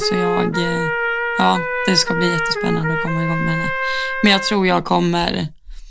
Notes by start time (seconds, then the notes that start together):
0.00 G#4
0.53 A#4
1.53 B4
2.05 A#4
2.55 G#4
2.83 A#4
3.06 C5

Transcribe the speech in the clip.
Så jag, eh, ja, det ska bli jättespännande att komma igång med henne. Men jag tror jag kommer